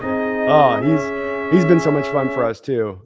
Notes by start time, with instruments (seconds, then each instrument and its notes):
0.00 tuba C4, trombone D#4, horn G#4, trumpet D#5
0.81 tuba C#4, trombone C#4, trumpet E5